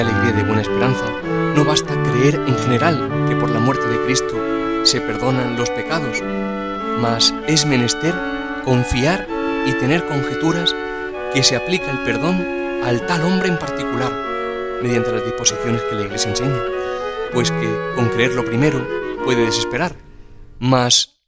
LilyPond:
<<
  \new Staff \with { instrumentName = "oboe" } { \time 4/4 \tempo 4 = 97 g'8 a'8 b'4 cis''4 d''8. e''16~ | e''4 d''2 e''4 | fis''2 e''2 | fis''2 gis''4 a''4 |
fis''2 gis''2~ | gis''4 fis''4 e''2 | dis''4 e''4 fis''8 e''8 dis''4 | cis''2 b'4 ais'4 | }
  \new Staff \with { instrumentName = "clarinet" } { \time 4/4 d'4 g'8 b'8 a'8 g'8 fis'8. g'16 | a'8. g'16 fis'4 a'2~ | a'4 b'2 a'4~ | a'2 b'4 a'4~ |
a'2 d''4 cis''4~ | cis''1 | b'2 cis''4. b'8~ | b'4 ais'4. gis'16 fis'16 f'4 | }
  \new Staff \with { instrumentName = "viola" } { \time 4/4 b8 c'8 d'4 e'4 a8 d'8~ | d'8 cis'8 d'4 fis'4 e'4 | d'2. cis'4 | d'2. e'4 |
fis'1 | f'4 a'4 gis'4 fis'4~ | fis'4 gis'4 fis'4. gis'16 a'16 | gis'4 fis'8. e'16 dis'8 f'16 dis'16 d'4 | }
  \new Staff \with { instrumentName = "double bass" } { \time 4/4 g,4 g8 fis8 e4 d4 | a,4 d4 d'4 cis'4 | d'8 cis'8 b8 a8 g4 a4 | d'4 cis'4 b4 cis'4 |
d'2 b4 cis'4~ | cis'4 fis4 cis'4 ais4 | b4 gis4 ais4 b4 | e4 fis4 gis4 ais4 | }
>>